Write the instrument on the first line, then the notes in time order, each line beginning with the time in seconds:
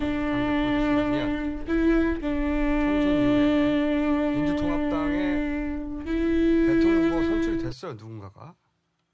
viola
0.00 D4
1.67 E4
2.20 D4
6.05 E4